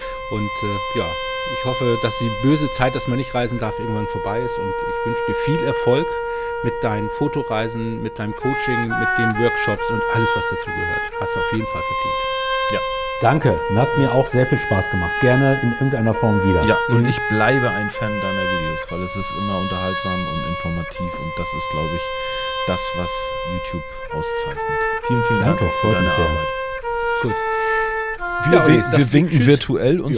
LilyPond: \new Staff \with { instrumentName = "oboe" } { \time 4/4 \tempo 4 = 66 c''1 | ais'1~ | ais'4~ ais'16 gis'8 fis'8 gis'8 ais'4 gis'16~ | gis'16 ais'8 c''2 ais'4 gis'16~ |
gis'4.~ gis'16 ais'4 gis'4 c''16~ | c''8. cis''2~ cis''16 c''4~ | c''2~ c''8 ais'8 a'8 ais'8 | c''4. ais'8 a'4 f'4 | }